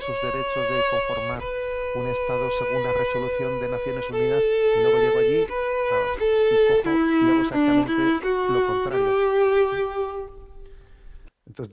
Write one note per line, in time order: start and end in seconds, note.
0.00 1.36 C#5
1.39 4.12 B4
4.12 5.48 A4
5.49 6.17 B4
6.19 6.84 A4
6.84 7.52 E4
7.52 7.86 D4
7.87 8.21 E4
8.23 8.91 F#4
8.91 10.27 G4